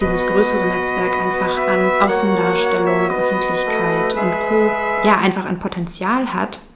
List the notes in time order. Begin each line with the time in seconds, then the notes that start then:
0.00 B2 F#4 B4 D#5
1.03 B3
1.55 E5
2.06 A#3 C#5 F#5
2.86 E5
3.08 B3 B4 D#5
3.65 A3
4.12 G#3 G#4 E5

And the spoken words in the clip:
dieses größere Netzwerk einfach an Außendarstellung, Öffentlichkeit und Co. ja einfach ein Potenzial hat.